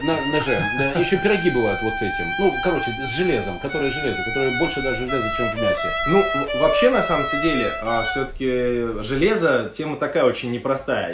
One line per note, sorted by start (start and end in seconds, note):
0.00 0.45 A#5
0.45 0.91 G#5
0.95 3.68 G5
3.68 5.06 F#5
5.07 5.54 E5
5.56 5.77 D5
5.77 6.46 E5
6.47 6.92 D5
6.92 7.84 E5
7.85 8.31 F#5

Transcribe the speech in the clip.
На. Да, еще пироги бывают вот с этим. Ну, короче, с железом. Которое железо, которое больше даже железа, чем в мясе. Ну, вообще, на самом-то деле, все-таки железо, тема такая очень непростая.